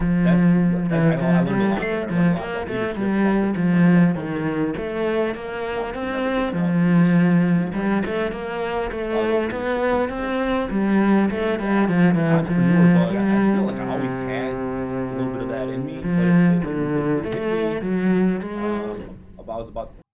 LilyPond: \new Staff \with { instrumentName = "cello" } { \time 4/4 \tempo 4 = 101 f4. e8 f8 g8 a8 f8 | ais8 a8 g4 f4 dis4 | a4 ais4 c'4 f4~ | f4 g8 a8 ais4 a4 |
b4 c'4 g4 a8 g8 | f8 e8 f4 g4 c4~ | c2. f4 | d4 a4 fis4 gis4 | }